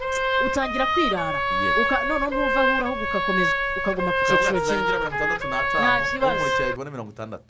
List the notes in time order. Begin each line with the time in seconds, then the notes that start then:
0.00 C5
0.61 D#5
1.16 C#5
2.30 C5
2.84 C#5
3.97 C5
4.53 A#4
5.11 G#4
5.40 C#5
6.19 C5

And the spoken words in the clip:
utangira kwirara. Noneho ntuva aho uri ahubwo ugakomeza ukaguma ku cyiciro kimwe. mirongo itandatu n'atanu umurikira ibone mirongo itandatu.